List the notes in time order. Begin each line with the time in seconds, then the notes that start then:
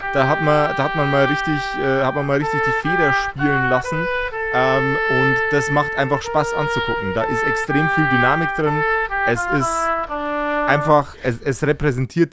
0.00 G4
2.40 A4
2.83 G4
3.37 F#4
3.84 B4
4.31 A4
6.24 A#4
7.19 A4
7.67 G4
8.64 A4
9.09 G4
9.34 F4
9.58 E4
10.08 D4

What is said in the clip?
da hat man, da hat man mal richtig, äh, hat man mal richtig die Feder spielen lassen. Ähm, und das macht einfach Spaß anzugucken. Da ist extrem viel Dynamik drin. Es ist einfach, es, es repräsentiert